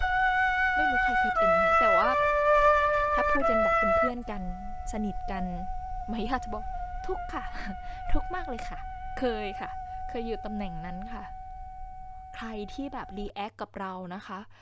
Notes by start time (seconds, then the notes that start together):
0.00 F#5
1.35 E5
2.02 D5
3.41 E5
4.08 F#5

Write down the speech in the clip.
ไม่รู้ใครเคยเป็นไหม แต่ว่าถ้าพูดกันแบบเป็นเพื่อนกันสนิทกันไม่อยากจะบอกทุกข์ค่ะทุกข์มากเลยค่ะเคยค่ะเคยอยู่ตำแหน่งนั้นค่ะ ใครที่แบบ react กับเรานะคะ